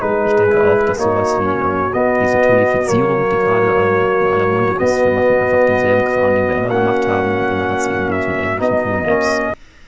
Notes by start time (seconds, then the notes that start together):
0.00 G#3 D#4 G#4 B4
0.49 E4
0.96 A#3 D#4 F#4 C#5
1.43 C#4
1.93 B3 D#5
2.84 F#3 A#3 C#5
4.78 B3 D#5
6.68 A#3 C#4 F#5
8.11 E5
8.57 B3 D#4 D#5
9.04 A#3 C#4